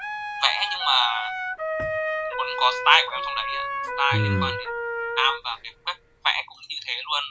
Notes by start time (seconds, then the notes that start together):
0.00 G#5
0.79 F#5
1.58 D#5
2.31 B4
3.10 C#5
3.87 B4
4.65 A#4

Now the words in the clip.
vẽ nhưng mà muốn có style của em trong đấy ạ. Style Ừ. liên quan đến am và cái cách vẽ cũng như thế luôn.